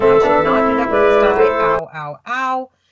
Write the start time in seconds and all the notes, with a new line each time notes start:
0.00 A3 C4 A4 E5
0.22 B3 D4
0.45 C4 E4
0.89 G#3 B4 D5
1.36 A3 A4 C5